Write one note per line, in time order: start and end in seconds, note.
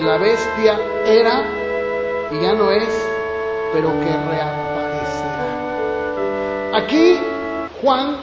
0.00 0.76 A3
0.00 3.82 E4
0.00 0.75 A4
0.00 0.76 C5
0.75 2.29 G#3
0.75 1.14 B4
0.75 2.31 E5
1.16 1.54 A4
1.56 2.27 B4
2.27 3.83 A3
2.27 5.35 A4
2.27 3.85 C#5
3.82 4.61 D3
3.82 6.90 D4
3.82 6.16 F#5
4.62 5.00 D4
5.01 5.37 C#4
5.37 5.76 B3
5.37 6.92 B4
5.76 6.14 A3
6.16 6.92 G3
6.16 7.68 E5
6.92 7.68 A3
6.92 7.68 C#4
6.92 7.32 A4
7.32 7.68 E4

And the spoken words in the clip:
la bestia era y ya no es, pero que reaparecerá. Aquí Juan